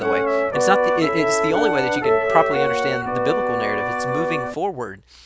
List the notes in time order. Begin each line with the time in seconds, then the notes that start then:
0.00 A3 C#4 C#5 F#5
0.26 E5
0.51 B3 F#4 B4 D5
1.01 C#4 E4 A4 E5
1.52 D4 F#5
1.76 B4
2.00 A3 A4 C#5 E5
2.29 G4
2.51 A#3 F#4 F#5
3.04 B3 B4 D5